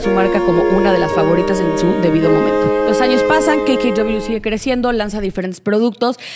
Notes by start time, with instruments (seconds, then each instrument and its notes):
0.00 tuba A#3, viola F4, saxophone A#4, violin C#5
0.52 tuba G#3
1.08 tuba G3, viola D#4
2.20 tuba G#3, saxophone G#4, violin C5